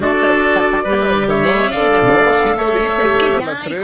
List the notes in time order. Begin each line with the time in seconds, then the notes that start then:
0.00 D4 F#4 A4 D5
0.83 G3 G4 B4
1.29 C#5 E5
1.70 D3 A4 D5 F5
2.56 A3 C#5 E5
3.01 G4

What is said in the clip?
No, pero te saltaste lo del dolor. Sí, del No, dolor. sí lo dije. Es que era la ya, tres.